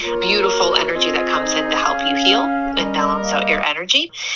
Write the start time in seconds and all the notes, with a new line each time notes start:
0.00 A#3 F4 A#4 C#5
0.48 F#4
0.92 C4 F4 G#4 D#5
1.40 D#4
1.81 C#4 F5
2.74 G3 A#4 D#5
3.20 A#3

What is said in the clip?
beautiful energy that comes in to help you heal and balance out your energy